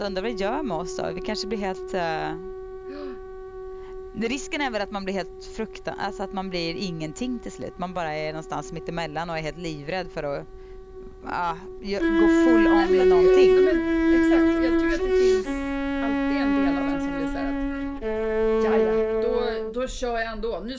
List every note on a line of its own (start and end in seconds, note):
0.00 12.00 F#4
12.00 12.85 E4
12.85 13.70 F#4
13.70 14.98 E4
14.98 15.41 F#4
15.45 18.01 C#4
18.01 19.72 A3